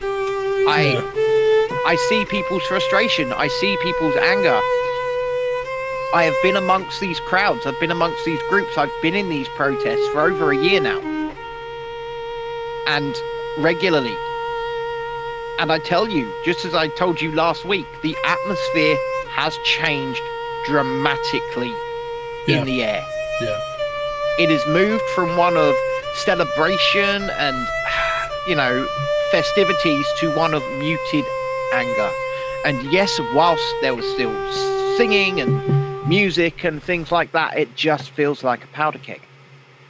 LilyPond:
\new Staff \with { instrumentName = "violin" } { \time 4/4 \tempo 4 = 53 g'4 a'8 b'8 c''4 b'4~ | b'4 c''4 ais'2~ | ais'8 gis'8 g'8. dis'16 ais'2~ | ais'1 |
c''4 ais'2. | dis''4 d''4 c''4 d''4 | e''4 d''2 c''4~ | c''4 ais'4 g'2 | }